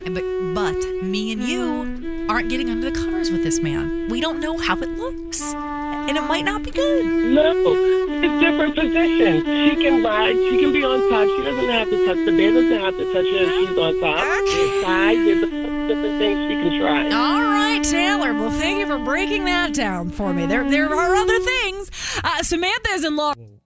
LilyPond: \new Staff \with { instrumentName = "viola" } { \time 4/4 \tempo 4 = 89 fis'2 b4 e'4~ | e'1 | d'2 e'4 fis'4 | d'4 e'4 d'8 e'8 fis'4 |
g'4 b'8 fis'8 e'4 fis'4~ | fis'4 g'4 e'4 d'4~ | d'1~ | d'2 cis'4 fis'4 | }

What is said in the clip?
But but me and you aren't getting under the covers with this man. We don't know how it looks. And it might not be good. No, it's different positions. She can ride. She can be on top. She doesn't have to touch the bed. Doesn't have to touch her if she's on top. There's side. There's a bunch of different things she can try. All right, Taylor. Well, thank you for breaking that down for me. There there are other things. Uh, Samantha's in law.